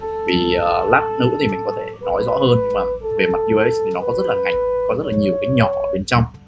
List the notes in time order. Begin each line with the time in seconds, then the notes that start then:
0.00 A4
2.00 B4
3.01 A4
3.98 B4
5.01 C#5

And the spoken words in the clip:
vì uh, lát nữa thì mình có thể nói rõ hơn nhưng mà về mặt UX thì nó có rất là ngành có rất là nhiều cái nhỏ ở bên trong.